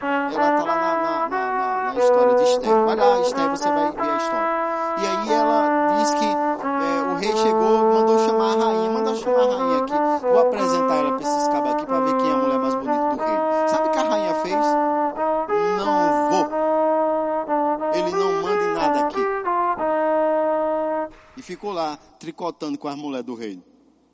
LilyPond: \new Staff \with { instrumentName = "trombone" } { \time 4/4 \tempo 4 = 91 cis'8 d'8 e'4 fis'4 b4 | a8 b8 cis'8 d'8 e'2 | d'2 cis'4 a4~ | a2 b8 c'8 d'8 b8 |
c'4 d'4 c'4. d'8 | dis'2 d'4 dis'8 gis'8 | d'4 dis'4. d'8 dis'8 g'8 | gis'8 d'8 g'8 f'8 dis'2 | }